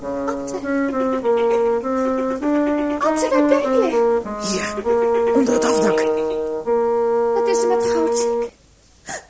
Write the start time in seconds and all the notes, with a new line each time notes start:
0.00 C#3
0.62 C#4
0.91 C4
1.22 A#3
1.81 C4
2.40 D4
3.04 D#4
3.32 D4
3.63 C4
3.90 A#3
4.24 G#3
4.83 A#3
5.45 D#3
6.64 A#3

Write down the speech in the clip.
Ante. Ante, waar ben je? Hier, onder het afdak. Wat is er met Goudsik?